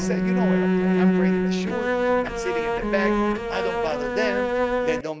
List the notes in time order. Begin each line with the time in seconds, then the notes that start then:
0.00 F#3
1.69 B3
2.27 A#3
2.81 G#3
3.36 A#3
3.90 B3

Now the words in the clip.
said, You know where I'm praying. I'm praying in the shul. I'm sitting in the back. I don't bother them. They don't